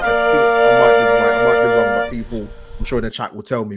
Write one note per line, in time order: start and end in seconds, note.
0.00 2.10 A#3
0.00 2.09 A#4
0.00 2.11 D5
0.00 2.07 F5